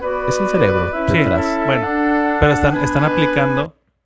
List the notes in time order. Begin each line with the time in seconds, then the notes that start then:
0.00 B3 F#4 B4 D5
0.92 C#4 E4 E5
1.36 A4
1.79 D4 F#5
2.72 B3 B4 G#5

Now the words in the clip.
es el cerebro Sí. detrás. Bueno, pero están, están aplicando.